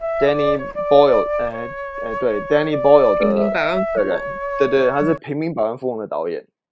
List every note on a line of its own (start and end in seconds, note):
0.00 0.26 E5
0.26 0.57 D5
0.58 0.73 C#5
0.74 1.51 D5
1.52 2.71 C#5
2.71 3.32 D5
3.36 3.97 E5
3.97 5.18 C#5